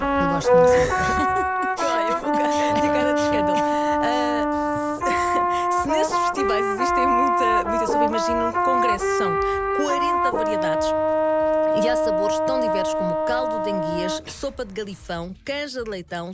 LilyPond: \new Staff \with { instrumentName = "trombone" } { \time 4/4 \tempo 4 = 135 cis'4 b4 fis'2 | e'4 d'2.~ | d'2.~ d'16 f'8.~ | f'4~ f'16 dis'8 f'8 g'4 f'8.~ |
f'4~ f'16 e'8 d'8 e'4 f'8.~ | f'16 g'2 f'4 dis'8.~ | dis'1~ | dis'1 | }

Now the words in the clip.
Eu gosto muito de sopa. Olha, eu vou cá, minha cara de escândalo. Ah, se, se nesses festivais existem muita, muita sopa, imagina um congresso, são 40 variedades. E há sabores tão diversos como caldo de enguias, sopa de galifão, canja de leitão,